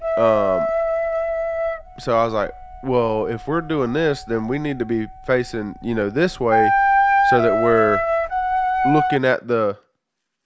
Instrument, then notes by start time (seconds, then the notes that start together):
flute
0.00 E5
1.79 F#5
6.49 G5
7.38 E5
8.28 F#5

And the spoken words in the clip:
Um, so I was like, well, if we're doing this, then we need to be facing you know this way, so that we're looking at the